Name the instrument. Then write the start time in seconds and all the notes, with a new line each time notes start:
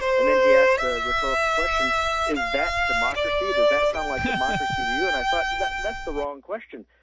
violin
0.00 C5
0.77 E5
2.35 F5
3.15 D5
3.94 G5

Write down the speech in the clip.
And then he asked the rhetorical question: Is that democracy? Does that sound like democracy to you? And I thought that that's the wrong question.